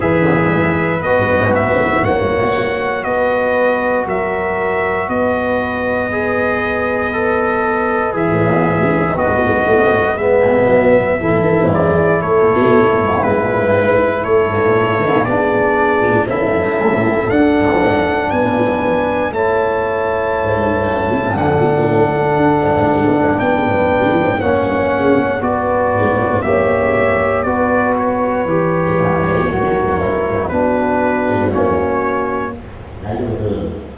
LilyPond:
<<
  \new Staff \with { instrumentName = "trumpet" } { \time 4/4 \tempo 4 = 59 e''4 dis''8 e''8 fis''4 dis''4 | e''4 dis''2. | e''4 dis''4 e''4. d''8 | cis''4 b'4 cis''4 d''4 |
e''4 fis''4 gis''4 a''4~ | a''4 fis''2 g''4 | fis''4 d''4 e''4 d''8 cis''8~ | cis''2 b'4 cis''4 | }
  \new Staff \with { instrumentName = "horn" } { \time 4/4 b'2 cis''4 b'4 | ais'4 b'2.~ | b'2. a'8 gis'8 | a'4 b'4 a'4 gis'4 |
a'2 b'4 cis''4~ | cis''4 a'2 b'4 | cis''4 b'4 cis''4 b'4~ | b'4 ais'4 fis'2 | }
  \new Staff \with { instrumentName = "trombone" } { \time 4/4 gis'4 fis'2.~ | fis'2 gis'4 a'4 | gis'4 fis'4 b4 e'4~ | e'2. d'4 |
e'4 d'2 e'4~ | e'4 d'2. | cis'4 fis'4 g'4 fis'4 | g'4 fis'8 e'8 d'4 cis'4 | }
  \new Staff \with { instrumentName = "tuba" } { \time 4/4 e4 b4 ais4 b4 | fis4 b2. | e4 b8 a8 gis8 fis8 e4 | a4 gis4 a4 b4 |
cis'4 d'4 b4 a4~ | a4 d4 d'4 b4 | ais4 b4 ais4 b4 | e4 fis4 b4 ais4 | }
>>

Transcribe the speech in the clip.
quan trọng này, thì người ta mới có thể được tái sinh. Do đó nếu có pháp được việc nói anh ơi, anh chết rồi, anh đi, anh bỏ mẹ con lại, mẹ con em với ai? Nghĩ tới là não ruột não đề là sao đi nổi nên là quý bà, quý cô cho phải chịu cảm xúc của mình. Nếu mình thật sự là thương người thân mình một cách có nghệ thuật thì ta phải nhắc nhở rằng, bây giờ đã vô thường